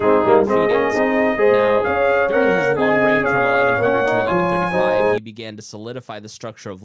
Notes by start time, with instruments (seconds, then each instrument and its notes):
0.00 tuba G#3, trombone C4, horn D#4, trumpet G#4
0.24 tuba G3, trombone A#3
0.45 tuba G#3, trombone C4, horn G#4, trumpet D#5
0.69 tuba A#3, trombone C#4
0.94 tuba C4, trombone D#4
1.36 tuba G#3, trombone G#4, horn C5
1.83 tuba C#4, horn C#5, trumpet F5
2.31 tuba C4, trombone A#4, trumpet F#5
2.54 tuba A#3
2.75 tuba C4, trombone G#4, horn D#5, trumpet G#5
3.21 tuba C#4, horn C#5, trumpet F5
3.78 tuba A#3, trombone C#4, trumpet F#5
4.05 trombone D#4
4.26 tuba F3, trombone F4, trumpet G#5
4.71 tuba F#3, trombone D#4, horn C5
4.98 tuba G#3